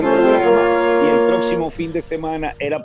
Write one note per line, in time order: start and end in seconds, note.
0.00 0.41 A3
0.00 0.19 C#4
0.00 1.65 F4
0.00 0.39 C5
0.19 0.39 C4
0.39 1.63 A#3
0.39 1.67 A#3
0.39 1.62 C#5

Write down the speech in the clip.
el programa y el próximo fin de semana era